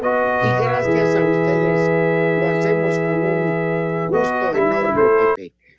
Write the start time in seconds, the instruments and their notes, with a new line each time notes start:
0.00 tuba B3, trombone F#4, horn B4, trumpet D#5
0.41 tuba B2
0.64 trumpet E5
0.83 tuba E3, trombone G#4
4.12 tuba B3, trombone F#4, trumpet D#5
4.53 tuba G3, trombone E4, trumpet E5
4.94 tuba A3, horn A4, trumpet C5